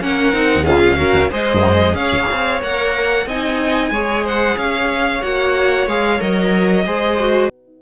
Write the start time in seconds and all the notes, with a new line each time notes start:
0.00 A#3 C#4 A#4 F#5
0.32 C4 D#4
0.64 C#4 F4 G#4 F5
0.96 F#4 A#4
1.30 G#3 G#4 C5 D#5
1.93 C#4 C#5 F5
2.31 C4
2.61 A#3 A#4 F#5
3.26 C4 D#4 D#5 G#5
3.90 G#3 G#4 C#5
4.24 C5 F#5
4.56 C#4 C#5 F5
5.21 A#3 F#4 F#5
5.87 G#3 G#4 F5
6.18 F#3 A#4 D#5
6.85 G#3 G#4 C5
7.19 F#4